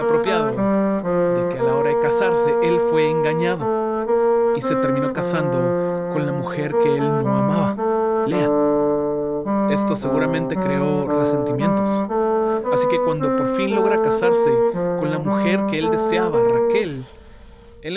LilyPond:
\new Staff \with { instrumentName = "bassoon" } { \time 4/4 \tempo 4 = 114 ais8 a8 g4 f4 ais4~ | ais2~ ais8. a4 ais16~ | ais8. c'4 f2~ f16~ | f8. ais8 a8 g4 a4 d16~ |
d2 g4 c4 | fis4 d4 g4 a4 | b4 c'4 a4 ais4 | f4 g4 a4 ais4 | }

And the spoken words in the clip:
apropiado de que a la hora de casarse él fue engañado y se terminó casando con la mujer que él no amaba, Lea. Esto seguramente creó resentimientos. Así que cuando por fin logra casarse con la mujer que él deseaba, Raquel, él